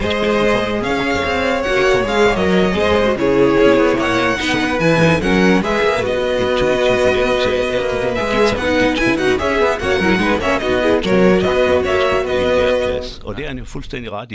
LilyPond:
<<
  \new Staff \with { instrumentName = "violin" } { \time 4/4 \tempo 4 = 147 dis''2 f''2 | fis''4 f''8. dis''2 cis''16~ | cis''4.~ cis''16 fis''2 gis''16~ | gis''8. fis''4 e''4 dis''4~ dis''16~ |
dis''1 | e''4 fis''4 gis''8 fis''8 e''4 | fis''4. e''8 dis''4 cis''4 | dis''4 e''4 dis''2 | }
  \new Staff \with { instrumentName = "violin" } { \time 4/4 c''2 cis''2~ | cis''2~ cis''8. c''4 gis'16~ | gis'4.~ gis'16 cis''4 b'4~ b'16~ | b'8. ais'4 b'2~ b'16~ |
b'1~ | b'2. cis''8 b8 | cis''8 ais'8 b'8 cis''8 fis'8 gis'8 ais'4 | b'4 cis''4 b'2 | }
  \new Staff \with { instrumentName = "viola" } { \time 4/4 gis'1 | fis'4 gis'8. ais'4 gis'8. fis'16 e'16~ | e'2~ e'8. dis'4 e'16~ | e'16 dis'8 cis'4 gis'4 fis'4~ fis'16~ |
fis'1 | gis'4 dis'4 e'8 fis'8 gis'4 | fis'8 e'8 dis'8 cis'8 dis'8 e'8 fis'4~ | fis'1 | }
  \new Staff \with { instrumentName = "cello" } { \time 4/4 gis2 cis'4 c'4 | ais4 gis8. fis4 gis4 cis16~ | cis8. cis'8 b8 ais4 b4 e16~ | e8. fis4 gis8 ais8 b4~ b16~ |
b2. ais4 | gis4 b4 e'8 dis'8 cis'8 b8 | ais8 fis8 gis8 ais8 b4 fis4 | b4 ais4 b2 | }
>>